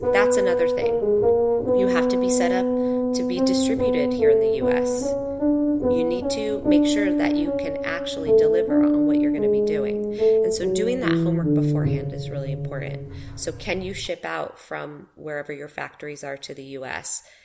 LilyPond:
\new Staff \with { instrumentName = "tuba" } { \time 4/4 \tempo 4 = 147 b2 ais8 gis8 ais4 | b1~ | b16 c'4 b4 a4 b8.~ | b16 cis'4 d'4 b4 cis'8.~ |
cis'16 d'2 cis'4.~ cis'16~ | cis'16 a4 d'4.~ d'16 gis4~ | gis4 a4 fis4 e4 | d4 cis2. | }